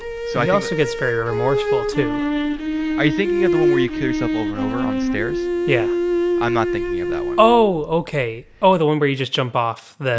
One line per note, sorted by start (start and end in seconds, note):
0.00 1.27 A#4
1.27 1.92 G#4
1.92 2.58 D4
2.59 3.23 D#4
3.23 3.88 F4
3.89 4.54 D#4
4.54 5.16 C4
5.16 7.77 F4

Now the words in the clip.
so I he think also gets very remorseful too. Are you thinking of the one where you kill yourself over and over on the stairs? Yeah. I'm not thinking of that one. Oh, okay. Oh, the one where you just jump off the.